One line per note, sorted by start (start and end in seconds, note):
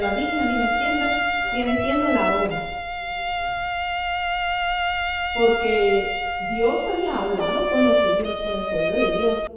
0.00 1.64 F5
1.66 2.48 E5
2.50 7.39 F5
7.39 8.22 D5
8.24 9.47 D#5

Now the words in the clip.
la Biblia viene siendo, viene siendo la obra. Porque Dios había hablado con los judíos, con el pueblo de Dios.